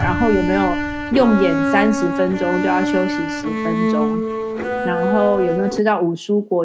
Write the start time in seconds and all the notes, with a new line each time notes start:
0.00 D4
1.16 C#4
2.32 D4
3.44 A3
4.63 B3